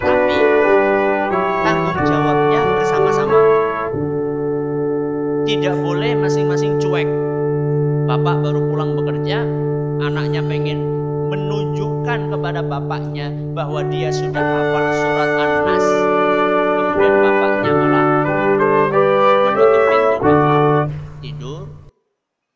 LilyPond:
<<
  \new Staff \with { instrumentName = "trumpet" } { \time 4/4 \tempo 4 = 92 b'2 cis''4 d''4~ | d''4 cis''4 d''2~ | d''1~ | d''1~ |
d''1~ | d''2 fis''2 | d''2 b'4 a'4 | b'8 c''8 d''4 e''4 d''4 | }
  \new Staff \with { instrumentName = "horn" } { \time 4/4 fis'4 g'2 a'4~ | a'1~ | a'1~ | a'1~ |
a'1~ | a'4 fis'4 a'2~ | a'2 g'4 fis'4 | g'8 a'8 b'4 cis''4 a'4 | }
  \new Staff \with { instrumentName = "trombone" } { \time 4/4 d'2 e'4 fis'4~ | fis'4 e'4 fis'2~ | fis'1~ | fis'1~ |
fis'1~ | fis'2 d'2~ | d'1~ | d'4 g'4. e'8 fis'4 | }
  \new Staff \with { instrumentName = "tuba" } { \time 4/4 b8 a8 g4 fis8 e8 d4 | fis8 g8 a4 d2~ | d1~ | d1~ |
d1~ | d1 | fis2 g4 d4 | g2 a4 d4 | }
>>